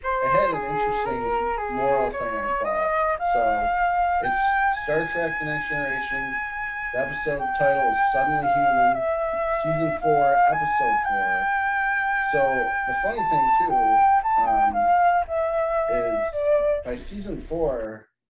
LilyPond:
\new Staff \with { instrumentName = "flute" } { \time 4/4 \tempo 4 = 114 c''4 gis'4 ais'4 gis'4 | cis''4 dis''4 f''2 | g''4 gis''2.~ | gis''2 g''2 |
f''4 e''2 f''4 | gis''4 g''2.~ | g''4 a''4 g''4 a''8 g''8 | f''4 e''2 d''4 | }